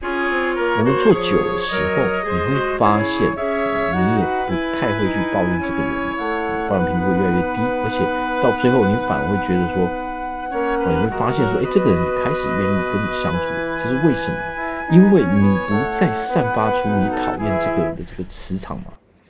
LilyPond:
<<
  \new Staff \with { instrumentName = "flute" } { \time 4/4 \tempo 4 = 107 cis''2. dis''4~ | dis''4 cis''4 e''4 fis''4 | gis''2. fis''4~ | fis''1~ |
fis''1~ | fis''8. dis''2. gis''16~ | gis''1 | fis''2. e''4 | }
  \new Staff \with { instrumentName = "oboe" } { \time 4/4 gis'4 ais'8 c''8 cis''2 | c''4 gis'4 cis''4. b'8~ | b'2 cis''2 | b'1~ |
b'2~ b'8. cis''8 b'8 ais'16~ | ais'8. b'2.~ b'16~ | b'2. cis''4~ | cis''4 b'4. a'8 gis'4 | }
  \new Staff \with { instrumentName = "clarinet" } { \time 4/4 f'4. fis'8 gis'4 ais'4 | gis'8 fis'8 e'4 gis'4 fis'4 | e'1 | dis'1~ |
dis'2~ dis'8. cis'4 fis'16~ | fis'2.~ fis'8. e'16~ | e'1~ | e'2 dis'4 e'4 | }
  \new Staff \with { instrumentName = "bassoon" } { \time 4/4 cis'8 c'8 ais4 f4 fis4 | gis4 cis4 cis'4 dis'4 | e'4 dis'4 cis'4 a4 | b1~ |
b2~ b8. ais4 gis16~ | gis16 fis8 b2 b,4 e16~ | e2 e'8 dis'8 cis'8 b8 | a4 b4 b,4 e4 | }
>>